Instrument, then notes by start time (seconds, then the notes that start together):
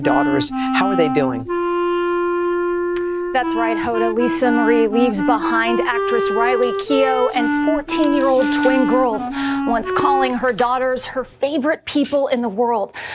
clarinet
0.00 D4
0.47 C4
1.45 F4
3.39 E4
3.91 F4
4.16 E4
4.40 D4
4.88 C4
5.14 D4
5.38 E4
5.63 F4
5.91 G4
6.86 A4
7.33 D4
7.87 E4
8.34 D4
9.09 C#4
9.17 B3
9.30 C#4
9.81 F#4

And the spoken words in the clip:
daughters. How are they doing? That's right, Hoda. Lisa Marie leaves behind actress Riley Keough and 14 year old twin girls, once calling her daughters her favorite people in the world.